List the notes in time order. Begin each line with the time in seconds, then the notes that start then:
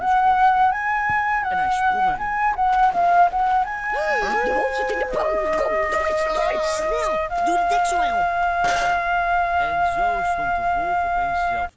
0.00 F#5
0.72 G#5
1.43 F#5
2.18 G#5
2.55 F#5
2.93 F5
3.30 F#5
3.64 G#5
5.10 D#5
7.29 F5